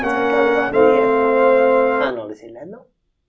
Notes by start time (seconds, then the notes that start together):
0.00 A#3 C#4 A#4 F#5
0.71 A3 C4 C5 F5